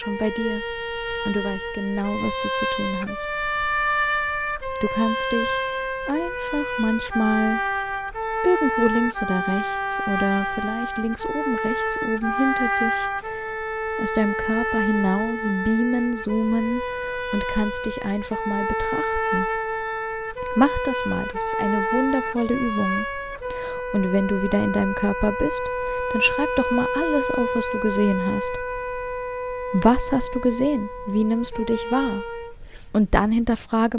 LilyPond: \new Staff \with { instrumentName = "oboe" } { \time 4/4 \tempo 4 = 59 ais'2 c''4 d''4~ | d''8 c''4. b'4 g'4 | a'4 g'2 a'4 | g'4 a'2. |
b'2 a'2 | b'4 a'4 cis''4 b'4~ | b'1~ | b'2. ais'4 | }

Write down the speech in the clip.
schon bei dir und du weißt genau, was du zu tun hast. Du kannst dich einfach manchmal irgendwo links oder rechts oder vielleicht links oben, rechts oben hinter dich aus deinem Körper hinaus beamen, zoomen und kannst dich einfach mal betrachten. Mach das mal, das ist eine wundervolle Übung. Und wenn du wieder in deinem Körper bist, dann schreib doch mal alles auf, was du gesehen hast. Was hast du gesehen? Wie nimmst du dich wahr? Und dann hinterfrage